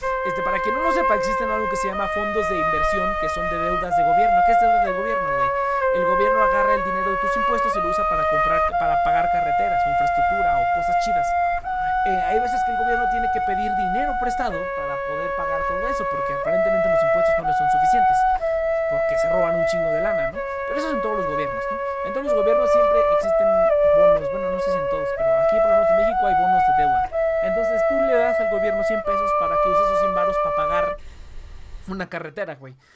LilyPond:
\new Staff \with { instrumentName = "flute" } { \time 4/4 \tempo 4 = 62 c''2 dis''2 | f''4 cis''4 c''4 cis''4 | dis''4 f''2. | fis''2. cis''4~ |
cis''4 e''4 fis''4 e''4~ | e''4 cis''2 d''4 | e''8 d''8 cis''4 e''4 fis''4 | e''2 d''2 | }